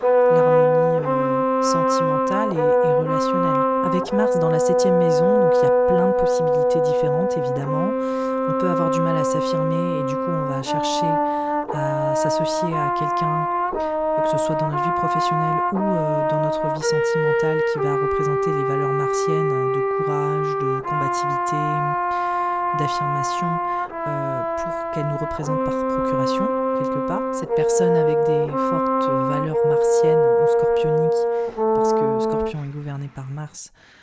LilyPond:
\new Staff \with { instrumentName = "trombone" } { \time 4/4 \tempo 4 = 59 b4 c'4. b8 c'4 | b2.~ b8 c'8~ | c'2~ c'8 d'4 dis'8~ | dis'8 f'4 dis'4 f'4 dis'8~ |
dis'8 ais'4 g'2~ g'8~ | g'8 f'2. e'8~ | e'4 c'2 ais4 | c'4 ais2 a4 | }